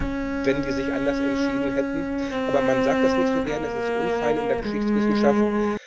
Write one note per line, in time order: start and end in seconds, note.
0.00 2.31 C#4
2.31 3.46 C4
3.47 4.63 A#3
4.63 5.77 G#3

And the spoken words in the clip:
wenn die sich anders entschieden hätten. Aber man sagt das nicht so gerne, es ist unfein in der Geschichtswissenschaft,